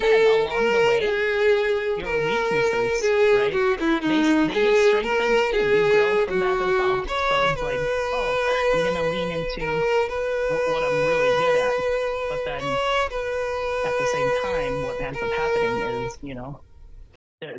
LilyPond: \new Staff \with { instrumentName = "violin" } { \time 4/4 \tempo 4 = 119 a'4 ais'4 gis'2 | ais'2 gis'4 fis'8 e'8 | dis'4 gis'4 ais'4 gis'4~ | gis'8 fis'4. cis''4 b'4~ |
b'2. ais'4 | b'1~ | b'4 cis''4 b'2~ | b'2 ais'2 | }